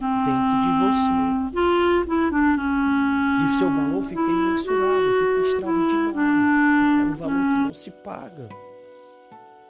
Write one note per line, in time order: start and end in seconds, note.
0.00 1.53 C4
1.53 2.04 F4
2.06 2.31 E4
2.31 2.56 D4
2.56 4.10 C#4
4.13 4.64 E4
4.64 5.62 F#4
5.62 6.13 E4
6.13 7.15 D4
7.23 7.70 C#4